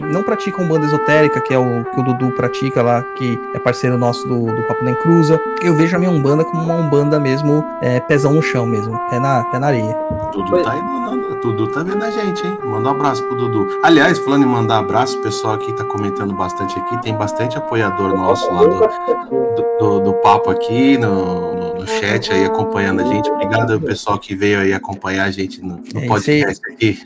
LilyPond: \new Staff \with { instrumentName = "trombone" } { \time 4/4 \tempo 4 = 81 g'4 a'4 g'8 fis'8 g'4~ | g'2 a'2 | g'8 f'8 e'2 g'4 | f'4 dis'4 f'4 g'4 |
gis'4 g'2.~ | g'2 f'4 dis'4 | f'2 ais2~ | ais4. a16 g16 a4 d'4 | }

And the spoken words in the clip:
Não pratico a umbanda esotérica, que é o que o Dudu pratica lá, que é parceiro nosso do, do Papo da Encruza. Eu vejo a minha umbanda como uma umbanda mesmo, é, pezão no chão mesmo, pé na, pé na areia. Dudu tá aí, não, Dudu tá vendo a gente, hein? Manda um abraço pro Dudu. Aliás, falando em mandar abraço, o pessoal aqui tá comentando bastante aqui, tem bastante apoiador nosso lá do, do, do- do papo aqui no, no, no chat aí acompanhando a gente. Obrigado pessoal que veio aí acompanhar a gente no, no É, podcast aqui.